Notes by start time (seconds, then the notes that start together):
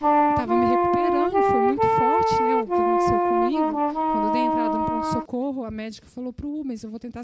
0.01 D4
0.45 F4
1.30 G4
1.76 A4
2.66 F4
3.50 D#4
3.71 D4
3.92 D#4